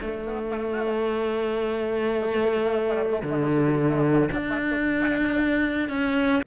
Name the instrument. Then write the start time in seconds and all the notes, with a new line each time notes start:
cello
0.00 A3
3.22 D3
4.31 D4
5.89 C#4